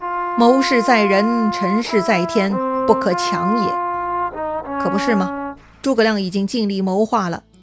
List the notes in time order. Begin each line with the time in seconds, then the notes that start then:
0.00 F4
1.88 E4
2.51 C4
3.09 F4
4.33 D#4
4.64 C#4